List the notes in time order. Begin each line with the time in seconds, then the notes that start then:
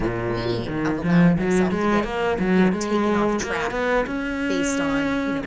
0.00 A#2
0.68 D#3
1.03 F3
1.38 F#3
1.71 G#3
2.04 A#3
2.39 F#3
2.72 G#3
3.43 A#3
3.71 B3
4.06 C#4